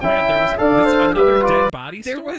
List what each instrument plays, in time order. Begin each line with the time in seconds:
0.00 tuba C#4, trombone E4, flute E5, oboe G5
0.57 tuba D4, trombone A4, flute D5, oboe F5
0.85 flute C5
1.13 tuba G3, trombone G4, flute B4, oboe E5
1.40 trombone F4, oboe D5